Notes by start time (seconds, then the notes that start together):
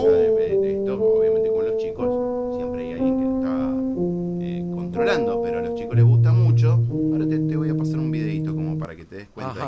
0.00 A3
0.48 G3
0.97 A3
1.99 B3
2.98 C4
3.95 F3
4.95 A#3
5.92 A#2
6.89 D#3